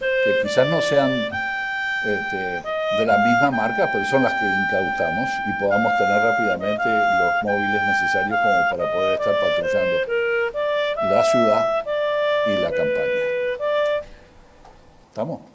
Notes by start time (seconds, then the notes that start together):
0.01 C5
0.44 D5
1.31 G5
2.63 D#5
3.06 F5
3.51 G5
5.69 F5
6.59 D#5
6.77 F5
7.46 G5
8.30 F5
8.78 D#5
9.18 D5
9.62 C5
10.07 A#4
10.53 D5
10.95 E5
11.85 D5
12.70 B4
13.58 D5